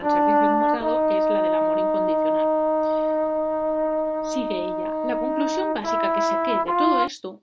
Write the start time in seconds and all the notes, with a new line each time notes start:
0.00 D4
0.80 D#4
5.83 E4
6.66 F4